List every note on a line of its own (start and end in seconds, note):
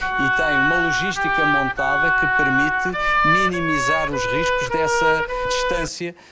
0.00 1.14 F#4
1.14 1.73 G4
1.76 2.93 F#4
2.93 3.51 D5
3.52 4.11 C#5
4.12 4.70 B4
4.70 5.27 A#4
5.27 5.86 B4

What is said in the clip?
e tem uma logística montada que permite minimizar os riscos dessa distância